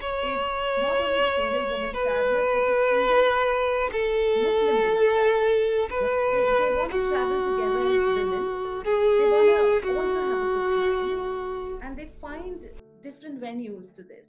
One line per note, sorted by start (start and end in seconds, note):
0.00 1.93 C#5
1.93 3.90 B4
3.92 5.89 A4
5.90 6.88 B4
6.91 8.84 F#4
8.84 9.82 G#4
9.83 11.79 F#4